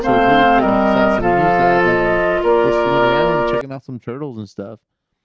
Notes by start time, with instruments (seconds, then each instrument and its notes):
0.00 bassoon A3, clarinet C4, oboe C5, flute F5
0.60 bassoon G3, oboe A#4, flute D#5
1.20 bassoon F3, clarinet F4, oboe A4, flute F5
1.83 flute D#5
2.42 bassoon A#3, oboe A#4, flute D5